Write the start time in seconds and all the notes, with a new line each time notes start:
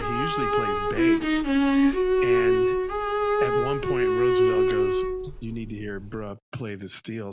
0.00 G#4
0.97 E4
1.21 D#4
1.44 C#4
1.93 F#4
2.88 G#4
3.82 F#4